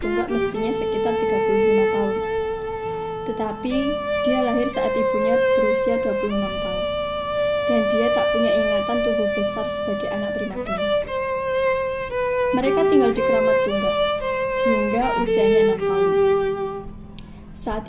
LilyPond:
\new Staff \with { instrumentName = "violin" } { \time 4/4 \tempo 4 = 114 f'8 g'8 a'2.~ | a'2. d''4~ | d''4 c''2. | d''1~ |
d''1 | b16 e''16 d''8 c''2 b'4 | g'4 c''4 d''4 c''4~ | c''8 ais'8 a'4 g'2 | }